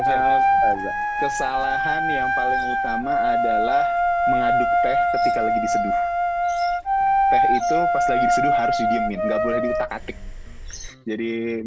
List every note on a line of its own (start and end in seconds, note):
0.00 0.74 G5
0.74 1.50 G#5
1.52 3.02 G5
3.02 6.82 F5
6.84 7.59 G5
7.59 9.11 F5
9.13 9.89 D#5